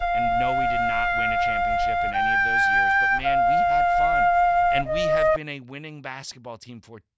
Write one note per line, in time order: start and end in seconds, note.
0.00 2.12 F5
2.12 3.19 G5
3.23 4.84 F5
4.85 5.36 D#5